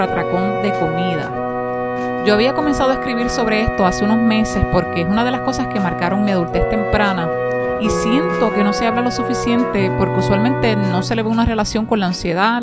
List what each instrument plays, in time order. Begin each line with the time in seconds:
0.00 tuba A#3, trombone F#4, horn C#5, trumpet F#5
1.32 tuba B3, horn B4, trumpet D#5
6.50 tuba A#3, horn C#5, trumpet E5
7.15 tuba B3, horn B4, trumpet D#5
7.83 tuba F3, trombone G#4, trumpet C#5
8.47 tuba F#3, trombone F#4
9.14 horn A#4
9.46 trombone E4
9.76 tuba B2, trombone D4, horn F#4, trumpet B4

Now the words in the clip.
atracón de comida. Yo había comenzado a escribir sobre esto hace unos meses porque es una de las cosas que marcaron mi adultez temprana y siento que no se habla lo suficiente porque usualmente no se le ve una relación con la ansiedad,